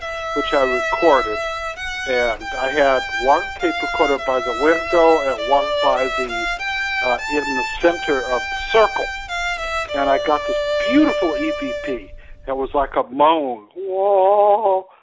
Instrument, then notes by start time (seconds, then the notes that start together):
violin
0.00 E5
1.76 F#5
2.40 G5
3.59 F5
4.17 E5
5.38 D5
5.96 E5
6.28 F5
6.58 G5
7.17 A5
7.80 G5
9.28 F5
9.57 E5
9.88 D5